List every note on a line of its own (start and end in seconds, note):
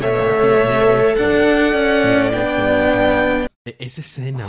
0.00 1.16 A3
0.00 2.32 A4
0.00 1.15 C#5
0.00 1.15 E5
1.15 1.73 D4
1.15 3.47 D5
1.15 2.31 F#5
1.73 2.31 C#4
2.31 3.47 B3
2.31 3.47 D4
2.31 3.46 G5